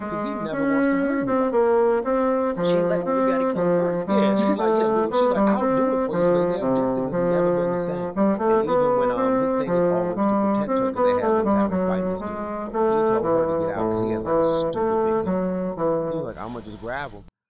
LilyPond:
\new Staff \with { instrumentName = "bassoon" } { \time 4/4 \tempo 4 = 118 gis4 cis'4. c'8 ais4 | c'4 f4 c'4 f4 | g4 a4 b8 g8 c'4 | f4 c4 f2 |
g8 a8 b4 c'4 f4 | g4 c'8 b8 a8 g8 fis4 | gis4 a4 e4 a,4 | e4 a4 fis4 e4 | }